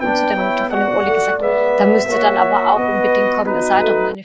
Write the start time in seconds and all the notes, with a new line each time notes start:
0.00 B3 D4 B4 G5
0.35 E4 C#5
0.69 F#4 D5 F#5
1.05 A3
1.39 G#3 B3 E5
2.06 A#3 F#4 C#5
2.75 B3 B4 D#5
3.45 D#4 F#4 B4
3.80 A3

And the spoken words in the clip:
und zu der Mutter von dem Ole gesagt, da müsst ihr dann aber auch unbedingt kommen, ihr seid doch meine